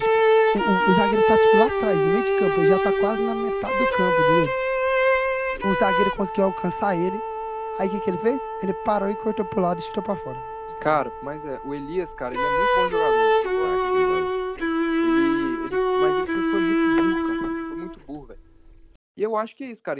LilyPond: \new Staff \with { instrumentName = "violin" } { \time 4/4 \tempo 4 = 107 a'4 ais'4 a'4 g'4~ | g'2~ g'8 c''8 b'4 | c''2 b'4 a'4~ | a'1~ |
a'1~ | a'2 b'4 a'4 | fis'2 e'2 | fis'4 e'2. | }